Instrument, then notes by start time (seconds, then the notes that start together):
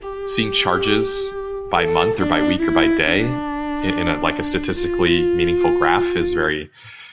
viola
0.02 G4
1.74 A4
2.18 D4
2.58 E4
3.05 D4
4.76 F4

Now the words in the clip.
seeing charges by month or by week or by day in, a like a statistically meaningful graph is very